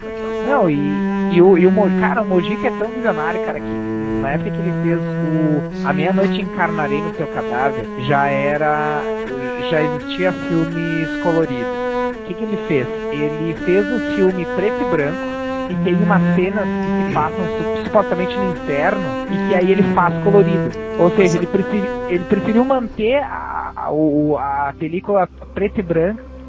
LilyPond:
\new Staff \with { instrumentName = "cello" } { \time 4/4 \tempo 4 = 84 a4 g4 fis4 gis4 | a4 a,4 e2 | fis4 gis4 a4 gis4 | a4 b4 cis'4 d'4 |
b4 a2 d'4 | b4 c'4 f4 g4 | a4 b4 c'4 g8 fis8 | e4 a4 b4 c'4 | }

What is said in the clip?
Não, e, e, o, e o cara, o Mojica é tão visionário, cara, que na época que ele fez o A Meia-Noite Encarnarei no Teu Cadáver, já era. já existia filmes coloridos. O que, que ele fez? Ele fez um filme preto e branco. E tem umas cenas que se passam su- supostamente no inferno e que aí ele faz colorido. Ou seja, ele, preferi, ele preferiu manter a, a, a película preto e branco